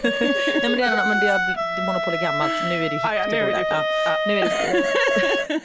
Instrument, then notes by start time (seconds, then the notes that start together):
clarinet
0.02 C#5
0.80 F#5
1.56 E5
3.13 D#5
4.70 C#5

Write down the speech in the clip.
nej men det är, men det är, det monopol är gammalt, nu är det ju Ah, ja, nu är det. Ja. nu är det